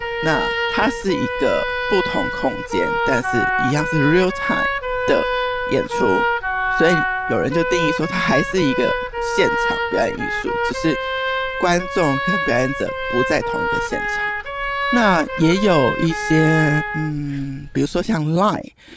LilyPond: \new Staff \with { instrumentName = "oboe" } { \time 4/4 \tempo 4 = 112 ais'2 b'2~ | b'4 ais'4 fis'4 b'4 | cis''4 b'2 ais'4 | fis'2 b'4 cis''4 |
b'4 ais'2 gis'8 ais'8 | c''2 cis''2 | c''4 ais'4 gis'4 cis''4~ | cis''8 c''16 ais'16 c''4 gis'2 | }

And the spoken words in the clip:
那它是一个不同空间，但是一样是 real time 的演出，所以。有人就定义说，它还是一个现场表演艺术，只是观众跟表演者不在同一个现场。那也有一些，嗯，比如说像 Line，